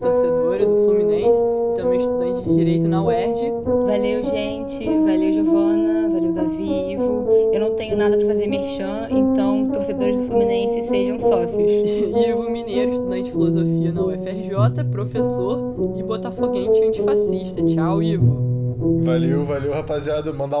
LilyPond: \new Staff \with { instrumentName = "tuba" } { \time 4/4 \tempo 4 = 99 b4 gis4 ais4 b4 | e4 ais4 b4 cis'4 | dis'4 e'4. dis'8 cis'8 b8 | a4 gis4 cis'4 c'4 |
cis'8 b8 ais4 b8 ais8 gis4 | ais4 b4 e4 fis4 | b,4 b4 fis4 b8 a8 | gis8 fis8 e4 b,4 e4 | }